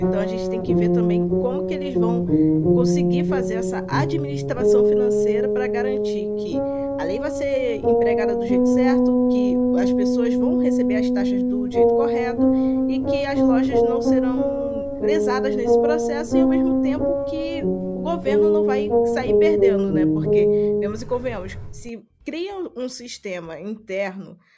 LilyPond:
\new Staff \with { instrumentName = "tuba" } { \time 4/4 \tempo 4 = 92 fis4 f4 fis4 f8 dis8 | f4 fis4 cis4 gis4~ | gis2 cis'2 | ais4 b2.~ |
b2 ais4 c'4 | cis'8 c'8 ais8 c'8 cis'4 gis4 | ais4 c'4 cis'4 fis4 | gis4 ais8 gis8 g8 dis8 gis4 | }